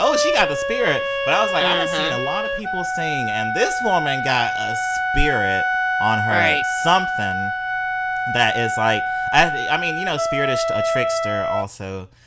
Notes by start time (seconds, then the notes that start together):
0.00 D5
0.36 C#5
2.63 F#5
10.15 E5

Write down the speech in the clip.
oh, she got the spirit. But I was like, I've Mhm. seen a lot of people sing, and this woman got a spirit on her. Right. Something that is like, I, I mean, you know, spirit is a trickster also,